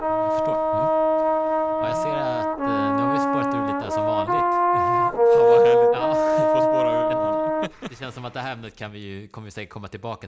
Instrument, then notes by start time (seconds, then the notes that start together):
trombone
0.00 D#4
2.57 C#4
3.86 D#4
4.27 F4
5.15 A#3
5.98 D#4